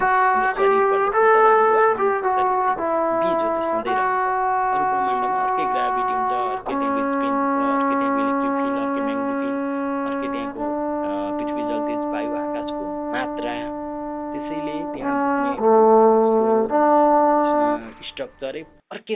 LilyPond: \new Staff \with { instrumentName = "trombone" } { \time 4/4 \tempo 4 = 108 fis'4 g'4 a'4. g'8 | fis'4 e'2 fis'4~ | fis'1 | cis'1~ |
cis'2. d'4~ | d'1~ | d'2. cis'4 | a2 d'2 | }